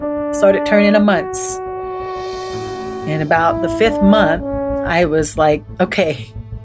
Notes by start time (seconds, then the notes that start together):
0.00 D4
1.07 F#4
3.28 E4
3.83 D4
4.37 C#4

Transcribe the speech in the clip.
started turning to months. And about the fifth month, I was like, okay,